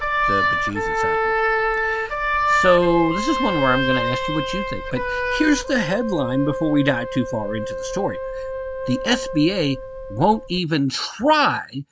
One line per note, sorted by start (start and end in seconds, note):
0.00 0.71 D5
0.74 2.10 A4
2.10 2.80 D5
2.81 4.93 C5
4.94 5.64 B4
5.64 10.58 C5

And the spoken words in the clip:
the bejesus out of me. So, this is one where I'm going to ask you what you think, but here's the headline before we dive too far into the story. The SBA won't even try